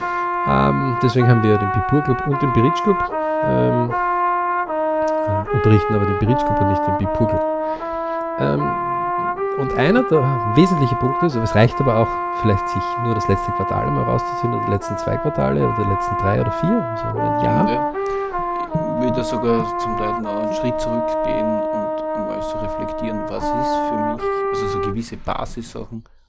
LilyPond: \new Staff \with { instrumentName = "trombone" } { \time 4/4 \tempo 4 = 77 f'4. fis'4. f'4 | dis'4 f'4 dis'4 gis'4 | d'4 dis'4 e'4 f'4 | g'4 f'4. e'8 f'4~ |
f'2. e'4 | f'4 e'4 d'4 g'8 f'8 | dis'4 f'4 dis'2~ | dis'2 d'4 g'4 | }